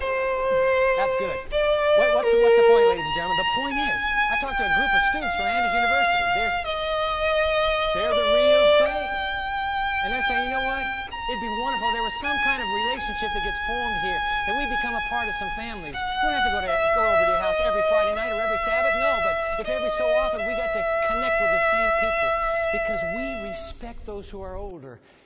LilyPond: \new Staff \with { instrumentName = "violin" } { \time 4/4 \tempo 4 = 81 c''2 d''4 ais'4 | ais''4 gis''4 g''4 f''4~ | f''4 dis''2 d''4 | g''2. ais''4~ |
ais''8 gis''8 ais''8 gis''2~ gis''8~ | gis''4. fis''4 e''4 dis''8~ | dis''8 e''2 dis''4 e''8~ | e''1 | }